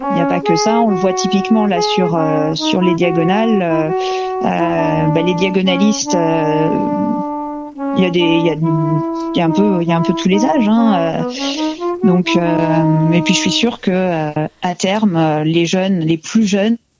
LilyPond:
\new Staff \with { instrumentName = "saxophone" } { \time 4/4 \tempo 4 = 140 cis'4 gis'4 fis'2 | gis'4 cis'4 dis'8 e'8 fis'4~ | fis'8 e'8 fis'4. e'8 d'4~ | d'4 cis'4 d'2~ |
d'2 cis'4 d'4 | e'2 dis'4 e'4 | dis'4 cis'4 b8 cis'8 dis'8 f'8 | fis'8 e'8 dis'2. | }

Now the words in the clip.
Il y a pas que ça. On le voit typiquement là sur euh, sur les diagonales. Euh, bah, les diagonalistes, il y a des il y a il y a un peu il y a un peu tous les âges. Hein, donc, et puis je suis sûre que à terme, les jeunes, les plus jeunes,